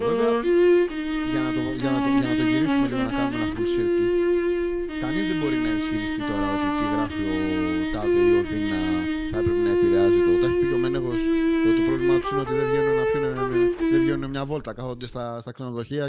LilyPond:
\new Staff \with { instrumentName = "viola" } { \time 4/4 \tempo 4 = 135 ais4 f'4 dis'2 | cis'4 dis'4 cis'8 c'8 cis'8 dis'8 | f'2. dis'4~ | dis'2 d'2 |
dis'2 f'4 dis'4~ | dis'4 f'2.~ | f'4 e'2 f'8 g'8 | a'2 g'8 f'8 e'4 | }